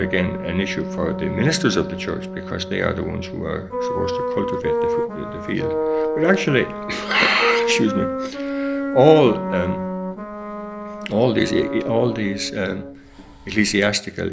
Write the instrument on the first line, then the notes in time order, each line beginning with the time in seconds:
bassoon
0.00 F#3
3.69 B3
4.62 A#3
5.07 G#3
5.57 D#3
6.45 G#3
7.38 A#3
7.84 C4
8.32 C#4
9.23 F#3
10.15 G#3
11.09 C#3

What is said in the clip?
again, an issue for the ministers of the church because they are the ones who are supposed to cultivate the, the, the field. But actually, excuse me, all um, all these all these um, ecclesiastical